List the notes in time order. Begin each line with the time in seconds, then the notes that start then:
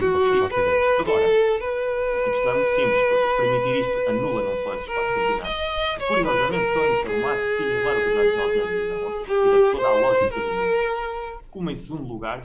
0.00 F#4
0.50 B4
1.06 A4
1.60 B4
4.86 A#4
5.44 D#5
5.99 C#5
6.24 B4
6.50 A#4
7.07 G#4
9.28 G4
9.77 C5
10.30 A#4